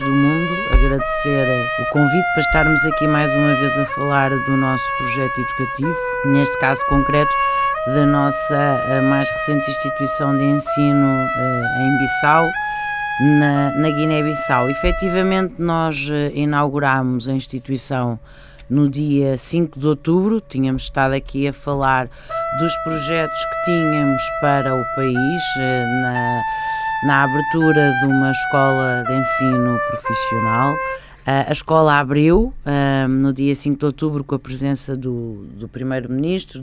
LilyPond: \new Staff \with { instrumentName = "trumpet" } { \time 4/4 \tempo 4 = 62 cis''4 dis''4 f''4 dis''4 | cis''2 b'4 cis''4 | dis''2. e''4 | fis''4 gis''4 e''2 |
cis''1~ | cis''2. e''4~ | e''2 fis''4 a''4~ | a''8 g''8 fis''4 e''8 d''8 c''4 | }